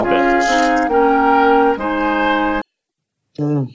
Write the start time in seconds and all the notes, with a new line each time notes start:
0.00 C#4 F4 G#4 F5
0.46 C4 D#4
0.87 A#3 C#4 A#4 G5
1.76 G#3 D#4 C5 G#5